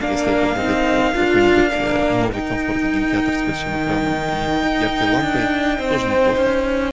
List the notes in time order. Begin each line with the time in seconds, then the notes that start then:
0.00 A#3 D4 A#4 F5
0.56 C4 D#4
1.14 D4 F4
1.69 A#3 D4
2.31 D#4 G5
3.47 D#3
4.62 D#4
5.21 D4
5.78 C4 C5
6.36 C#4